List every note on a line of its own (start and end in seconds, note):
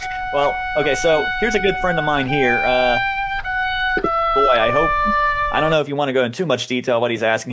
0.00 2.27 F#5
2.27 3.42 G5
3.44 4.01 F#5
4.02 4.59 E5
4.59 5.74 D5